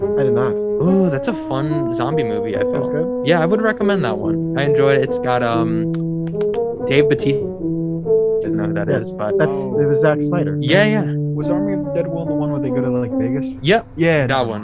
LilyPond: \new Staff \with { instrumentName = "tuba" } { \time 4/4 \tempo 4 = 142 gis2 cis'4 dis'4 | e'4 ais4 b2~ | b4 g8 fis8 e4 a4 | b4 e2 gis8 ais8 |
b8 a8 gis8 fis8 e4 a4 | e4 fis4 g4 a4 | d2. d'4 | cis'4 d'4 b4 c'4 | }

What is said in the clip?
I did not. Oh, that's a fun zombie movie. I That was felt. good. Yeah, I would recommend that one. I enjoyed it. It's got um Dave Batista. I don't know who that is, Yes, but that's Oh. it was Zack Snyder. yeah, right? yeah, Was Army of the Dead one the one where they go to like Vegas? yep, Yeah, that never one.